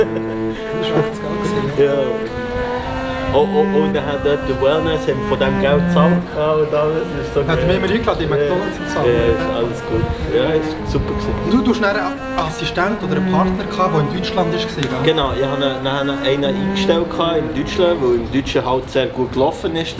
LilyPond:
\new Staff \with { instrumentName = "cello" } { \time 4/4 \tempo 4 = 106 a,4 a4 gis4 a4 | b4 c'4 g4 c'4~ | c'4 gis8 g8 f4 ais4~ | ais2. dis'8 d'8 |
c'4 ais4 dis4 gis4~ | gis4 cis'8 c'8 ais8 gis8 fis4 | gis4 a4 ais4 c'4 | cis'4 g4 dis4 gis4 | }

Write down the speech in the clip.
Das war echt geil. Ja. Ja. Oh, oh, oh, dann haben dort der Wellness haben von dem Geld gezahlt und alles. Ist so Hat mich immer eingeladen, in McDonald's und so. Ja, ist alles gut. Ja, ist super gewesen. Und du hast einen Assistent oder einen Partner, gehabt, der in Deutschland war, gell? Genau, ich hatte dann einen eingestellt in Deutschland, weil im Deutschen halt sehr gut gelaufen ist.